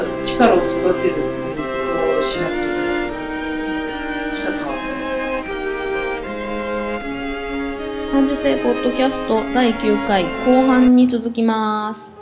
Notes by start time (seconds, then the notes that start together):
0.00 C3 E4 G4 C5
1.55 C4 G4 C5 E5
2.33 D4 F4 F5
2.51 A#4
3.10 D#4 G5
3.91 D4
4.66 C4 C5 G#5
5.41 A#3 G4 G5
6.22 G#3 C5 F5
7.00 C#4 G#4
7.78 D#4 D#5
8.56 C4
9.34 C#4 F5
9.72 A#4
10.11 A3 C4 C5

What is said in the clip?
力を育てるっていうことをしなくちゃいけないって思った。そしたら変わった。感受性ポッドキャスト第9回後半に続きます